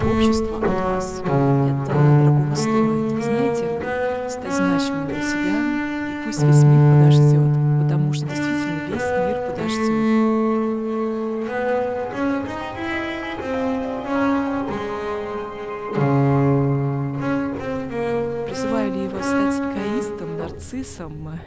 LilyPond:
\new Staff \with { instrumentName = "double bass" } { \time 4/4 \tempo 4 = 94 a4 fis4 cis4 d4 | a4 ais4 b4 cis'4 | d'2 d2~ | d4 d'4 b4 a4~ |
a2 b4 cis'8 dis'8 | e'4 c'4 cis'4 gis4~ | gis4 cis2 cis'8 c'8 | ais4 c'4 cis'4 gis4 | }